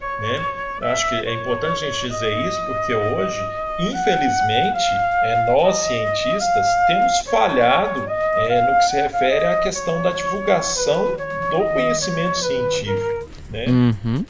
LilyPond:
\new Staff \with { instrumentName = "flute" } { \time 4/4 \tempo 4 = 145 cis''2 e''4 cis''4~ | cis''4 dis''2.~ | dis''4. fis''2 f''8~ | f''4. dis''2 f''8~ |
f''4. cis''2 dis''8~ | dis''8 f''4 fis''8 f''8 dis''4 cis''8~ | cis''2 b'4 cis''4 | dis''4 cis''4 b'4 ais'4 | }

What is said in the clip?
né? Eu acho que é importante a gente dizer isso porque hoje, infelizmente, é, nós cientistas temos falhado é, no que se refere à questão da divulgação do conhecimento científico. Né? Uhum.